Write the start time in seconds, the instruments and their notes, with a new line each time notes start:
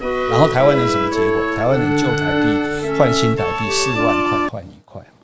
0.00 tuba B3, clarinet F#4, viola B4, oboe D#5
0.27 tuba A3
0.57 tuba G#3, clarinet E4, oboe E5
1.10 tuba A3, viola A4, oboe C#5
1.69 tuba D3, clarinet D4, oboe F#5
2.28 tuba D4
2.81 tuba A3, clarinet C#4, oboe E5
3.36 clarinet A4, viola C#5, oboe A5
3.66 clarinet G4
3.95 tuba D4, clarinet F4, viola D5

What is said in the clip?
然后台湾人什么结果？台湾人旧台币换新台币四万块换一块，